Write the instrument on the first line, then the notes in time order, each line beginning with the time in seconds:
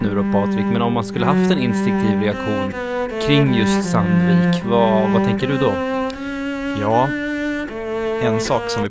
cello
0.00 G3
1.16 F#3
1.54 G3
2.32 C4
2.71 B3
3.09 A3
3.46 G3
3.83 F3
4.62 G3
5.39 C4
6.13 C#4
6.90 D4
7.69 A3
8.48 A#3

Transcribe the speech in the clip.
nu då Patrik, men om man skulle haft en instinktiv reaktion kring just Sandvik, vad, vad tänker du då? Ja, en sak som vi